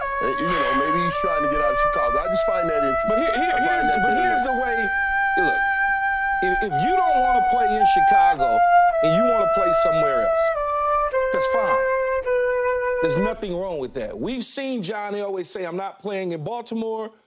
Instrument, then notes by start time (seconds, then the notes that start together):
flute
0.00 C#5
1.11 D5
2.23 E5
3.33 F#5
4.45 G5
6.68 F#5
7.79 G5
8.37 F5
8.91 E5
10.55 D5
11.12 C5
12.24 B4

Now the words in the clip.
And you know, maybe he's trying to get out of Chicago. I just find that interesting. But, here, here, here's, but here's the way. Look, if, if you don't want to play in Chicago and you want to play somewhere else, that's fine. There's nothing wrong with that. We've seen John Elway say, I'm not playing in Baltimore.